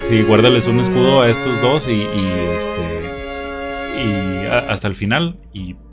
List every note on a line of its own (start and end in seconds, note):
0.00 0.60 C#4
0.00 0.58 F4
0.00 0.60 G#4
0.00 0.90 C#5
0.58 1.16 F#3
0.58 1.18 F#4
0.58 0.92 A#4
0.91 1.22 C5
0.91 1.20 D#5
1.16 1.76 C#3
1.16 4.78 G#4
1.16 1.79 F5
1.22 1.81 C#5
1.78 2.98 G#3
1.78 3.01 C5
1.78 3.01 D#5
2.99 4.78 C#4
2.99 4.78 C#5
2.99 4.78 F5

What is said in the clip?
Sí, guárdales un escudo a estos dos y, y este y hasta el final y